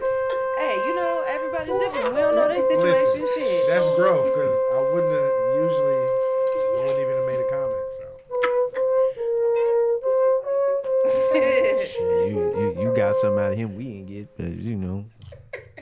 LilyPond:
\new Staff \with { instrumentName = "horn" } { \time 4/4 \tempo 4 = 141 c''1 | b'8 cis''16 b'16 d''4 c''4. b'8 | c''1~ | c''1~ |
c''2.~ c''8 b'8~ | b'8 c''4 ais'2 c''8~ | c''8 cis''4 c''2~ c''8 | ais'4 gis'8 ais'8 c''2 | }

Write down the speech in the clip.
Hey, you know everybody's different. We don't know their situation. Listen, Shit. That's growth because I wouldn't have usually. I wouldn't even have made a comment. So Okay. Appreciate the honesty. shit, you, you you got something out of him we ain't get, but you know,